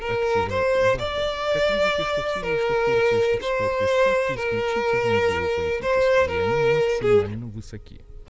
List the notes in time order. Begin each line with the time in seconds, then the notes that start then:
0.00 A#4
0.50 C5
0.98 D5
2.42 A#4
3.41 C5
4.36 A#4
5.82 C5
6.27 A#4
7.02 G#4